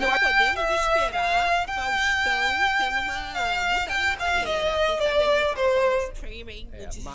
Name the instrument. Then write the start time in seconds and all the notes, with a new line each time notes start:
violin
0.00 G5
0.56 E5
1.12 F5
1.67 G5
3.33 F5
3.88 G5
4.19 F5
4.45 D#5
4.99 D5
5.56 C5